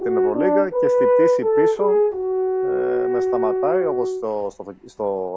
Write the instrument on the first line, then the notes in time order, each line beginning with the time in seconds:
horn
0.00 F#4
0.32 D4
0.71 B4
1.42 A4
1.77 G#4
2.11 F#4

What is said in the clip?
την Ευρωλίγκα και στη πτήση πίσω ε, με σταματάει όπως στο, στο, στο